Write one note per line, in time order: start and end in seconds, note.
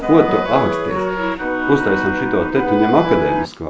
0.00 0.24 G#3
0.00 0.46 B3
0.00 0.93 B4
0.00 0.45 D#5
0.26 0.47 F#3
0.45 0.89 E3
0.45 0.91 G#4
0.45 1.37 C#5
0.89 1.35 F#3
0.89 1.14 F#4
0.89 1.37 A#4
1.17 1.37 E4
1.37 2.54 B2
1.37 2.98 D#4
1.37 2.52 F#4
1.37 2.54 B4
2.52 3.00 B3
2.52 3.45 B4
2.52 3.01 F#5
2.99 3.45 E3
2.99 3.22 E4
2.99 3.45 G#5
3.22 3.45 D#4